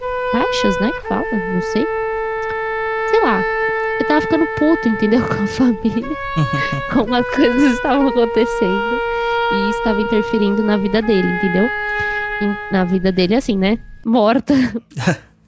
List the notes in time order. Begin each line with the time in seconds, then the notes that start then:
0.00 B4
1.03 A4
6.02 C#5
7.06 B4
7.99 A#4
11.01 G#4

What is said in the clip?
baixas, né? Que fala, não sei. Sei lá. Eu tava ficando puto, entendeu? Com a família. como as coisas estavam acontecendo. E estava interferindo na vida dele, entendeu? Na vida dele, assim, né? Morta.